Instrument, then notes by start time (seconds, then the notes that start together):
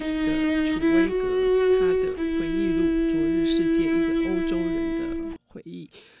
viola
0.00 D#4
0.81 E4
1.07 F#4
2.17 E4